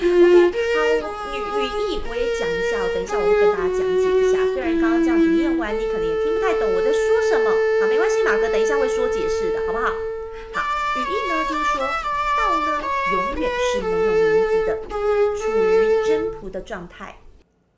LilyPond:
\new Staff \with { instrumentName = "viola" } { \time 4/4 \tempo 4 = 117 f'4 ais'4 gis'2 | ais'2 gis'4 fis'4~ | fis'4 e'2 a'4~ | a'1~ |
a'1~ | a'8 d''4 cis''4 d''8 e''8 d''8~ | d''4 cis''4 b'4 a'4~ | a'4 gis'4 a'2 | }